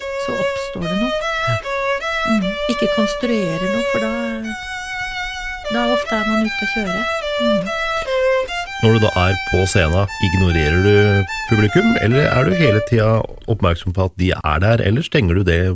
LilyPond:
\new Staff \with { instrumentName = "violin" } { \time 4/4 \tempo 4 = 149 cis''2 dis''4 e''4 | cis''4 e''4 d''2 | cis''2. fis''4~ | fis''2 d''4 e''4 |
g''4 e''4 d''4 e''4 | c''4 f''8 g''2~ g''8~ | g''4 a''4 g''2 | a''8 g''8 f''4 e''4 d''4 | }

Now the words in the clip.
Så oppstår det noe. Mm. Ikke konstruere noe, for da, da ofte er man ute å kjøre. Mm. Når du da er på scenen, ignorerer du publikum, eller er du hele tida oppmerksom på at de er der, eller stenger du det